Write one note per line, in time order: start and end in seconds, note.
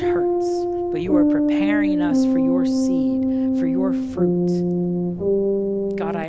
0.00 1.03 F4
1.08 2.09 D4
2.09 4.15 C4
4.15 5.19 F3
5.19 6.23 G3